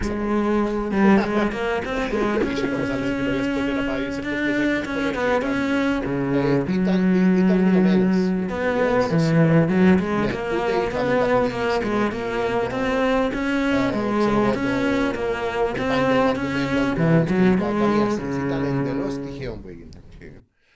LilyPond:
\new Staff \with { instrumentName = "cello" } { \time 4/4 \tempo 4 = 99 gis4. g8 gis8 ais8 c'8 gis8 | cis'2. d'4 | cis'8 b8 cis'4 cis4 fis4~ | fis2 b4 e4 |
fis8 gis8 ais4 b4 ais8 gis8 | ais4 c'4 cis'4 gis4 | cis'4 ais4 c'4 cis'4 | e8 fis8 gis4 cis2 | }